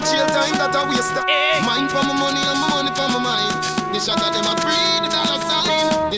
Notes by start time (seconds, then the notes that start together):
0.01 D#4
0.49 F#4
4.10 E4
5.66 D#4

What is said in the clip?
jail time that I waste. Mind for my money and my money for my mind. The shot of them a free the dollar sign. The